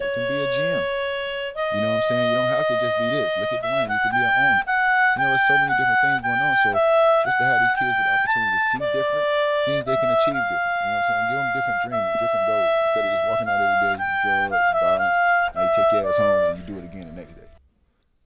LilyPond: \new Staff \with { instrumentName = "clarinet" } { \time 4/4 \tempo 4 = 116 cis''2. dis''4~ | dis''2. e''8 fis''8 | g''4 fis''4 g''4 fis''4 | g''4 e''4 fis''4 g''4 |
a''4 d''2 e''4 | f''2. e''4~ | e''2 f''4 g''4 | f''8 e''8 f''4 e''4 d''4 | }